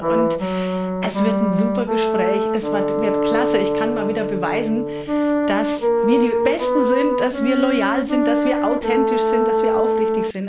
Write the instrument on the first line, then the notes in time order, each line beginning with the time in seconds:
bassoon
0.00 E3
0.39 F#3
1.13 G3
1.85 A3
2.60 D3
5.06 D4
5.80 A#3
6.58 B3
7.31 C#4
8.07 D4
8.82 A3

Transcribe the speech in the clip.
Und es wird ein super Gespräch. Es wird, wird klasse. Ich kann mal wieder beweisen, dass wir die Besten sind, dass wir loyal sind, dass wir authentisch sind, dass wir aufrichtig sind.